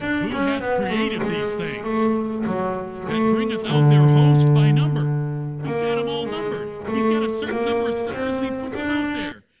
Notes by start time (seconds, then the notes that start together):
0.00 D4
0.32 C#4
0.60 B3
0.90 A3
1.22 G#3
1.83 A3
2.46 F#3
3.08 A3
3.69 D3
5.65 A#3
6.25 G#3
6.87 A3
7.50 A#3
8.12 C4
8.74 D4